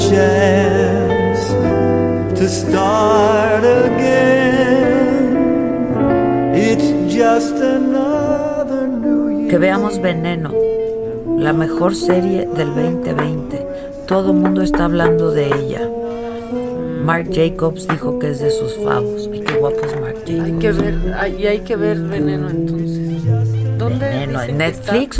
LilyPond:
\new Staff \with { instrumentName = "tuba" } { \time 4/4 \tempo 4 = 80 gis4 ais4 b4 fis4 | gis4 ais4 b2 | cis'4 d'2 cis'4 | d'4 ais4 a4 e'4 |
f'4 b4 cis'4 d'4 | a4 ais4 b4 fis4 | b8 a8 gis4 a4 e4 | fis4 e8 d8 e4 a,4 | }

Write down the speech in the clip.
chance to start again. It's just another new year. Que veamos Veneno, la mejor serie del 2020. Todo mundo está hablando de ella. Mark Jacobs dijo que es de sus favos. Ay, qué guapo es Mark Jacobs. hay que ver, hay- y hay que ver veneno entonces. ¿Dónde Veneno, ¿En Netflix